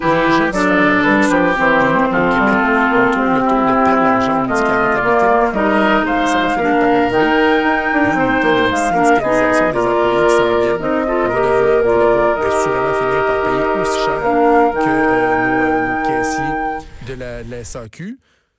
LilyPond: <<
  \new Staff \with { instrumentName = "flute" } { \time 4/4 \tempo 4 = 114 b'4 d''4 b'4 c''4 | a'2 g'2~ | g'8 dis''4 d''4 dis''4 f''8~ | f''4. g''2~ g''8~ |
g''8 f''4 dis''4 d''4.~ | d''8 dis''2 d''4 dis''8~ | dis''2. f''4 | g''1 | }
  \new Staff \with { instrumentName = "oboe" } { \time 4/4 g'4 a'4. g'4. | f'2~ f'8 e'4.~ | e'8 f'2 ais'4 c''8~ | c''8 ais'2. c''8~ |
c''4 ais'8 gis'4 ais'4.~ | ais'4 a'8 ais'2~ ais'8~ | ais'1~ | ais'1 | }
  \new Staff \with { instrumentName = "clarinet" } { \time 4/4 e'4 d'2 c'4~ | c'1~ | c'4. ais4 dis'4.~ | dis'8 d'4 dis'2~ dis'8~ |
dis'4 d'8 dis'4 f'4.~ | f'8 dis'8 f'8 g'4 f'4 g'8~ | g'2. d'4 | dis'1 | }
  \new Staff \with { instrumentName = "bassoon" } { \time 4/4 e4 fis4 g8 f8 e4 | f8 g8 a8 ais8 c'2~ | c'8 a4 ais4 g4 gis8~ | gis8 ais4 dis4 dis'8 d'8 c'8 |
ais8 gis8 ais8 b4 ais4.~ | ais8 c'4 ais2 dis8~ | dis4. dis'4. ais4 | dis1 | }
>>